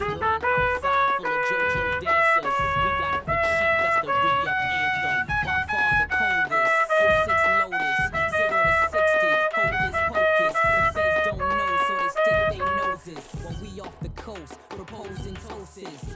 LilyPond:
\new Staff \with { instrumentName = "trumpet" } { \time 4/4 \tempo 4 = 148 gis'8 a'8 b'4 cis''4 b'4~ | b'4 e''4 cis''2 | e''2 cis''4 fis''4~ | fis''4 gis''8 fis''8 gis''4 fis''4 |
e''4 dis''4 e''4 fis''4 | e''8 dis''8 e''4 dis''4. e''8 | fis''8 e''8 dis''4 e''4 dis''4 | cis''2 dis''4 cis''4 | }